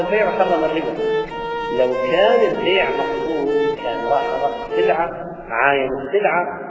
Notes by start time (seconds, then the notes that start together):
0.00 A#4
0.96 A4
1.29 A#4
1.91 C5
2.53 A#4
3.45 A4
3.77 A#4
4.68 A4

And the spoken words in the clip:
البيع وحرم الربا. لو كان البيع مقصود كان راح السلعة عاين السلعة